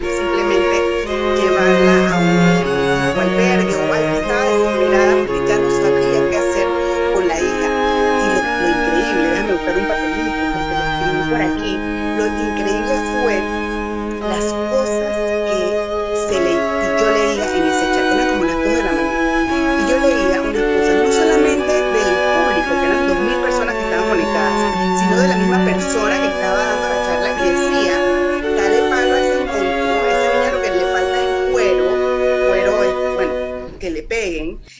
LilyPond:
<<
  \new Staff \with { instrumentName = "violin" } { \time 4/4 \tempo 4 = 57 cis''4 dis''4 f''8 fis''8 dis''4~ | dis''4 cis''2 gis''4~ | gis''4 g''2 gis''4~ | gis''4. dis''2 e''8~ |
e''8 fis''4 gis''2 fis''8~ | fis''8 gis''2 a''4.~ | a''8 gis''2~ gis''8 fis''4 | f''4 fis''4 dis''2 | }
  \new Staff \with { instrumentName = "violin" } { \time 4/4 ais'4 c''4 cis''2 | c''4 gis'4 ais'4 gis'4 | ais'2. c''4~ | c''2.~ c''8 cis''8~ |
cis''8 b'2 cis''4 a'8~ | a'8 d''4 cis''2~ cis''8~ | cis''16 d''4.~ d''16 cis''4 a'8 b'8 | cis''2 b'2 | }
  \new Staff \with { instrumentName = "viola" } { \time 4/4 f'4 fis'4 gis'4 ais'4 | gis'8 fis'8 f'2 dis'4 | ais4 dis'2.~ | dis'4. gis'2~ gis'8~ |
gis'8 fis'4 e'2 fis'8~ | fis'4. f'4 fis'4.~ | fis'2 f'4 fis'4 | gis'4 fis'2. | }
  \new Staff \with { instrumentName = "cello" } { \time 4/4 ais4 gis8 fis8 f8 cis8 fis8 dis8 | gis4 cis4 ais4 c'4 | d'4 dis'4 dis4 gis4~ | gis2.~ gis8 cis'8~ |
cis'8 dis'4 e'4 cis'4 d'8 | cis'8 b4 cis'8 b8 a8 gis8 fis8~ | fis8 cis'8 b4 cis'8 d'4. | cis'8 b8 ais4 b2 | }
>>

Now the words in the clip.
simplemente llevarla a un tipo albergue o estaba desesperada porque ya no sabía qué hacer con la hija. Y lo, lo increíble, déjame buscar un papelito porque lo escribí por aquí, lo increíble fue las cosas que se le, y yo leía en ese chat, eran como las 2 de la mañana, y yo leía unas cosas, no solamente del público, que eran 2.000 personas que estaban conectadas, sino de la misma persona que estaba dando la charla y decía, dale palo a ese monstruo, a esa niña lo que le falta es cuero, cuero es, bueno, que le peguen,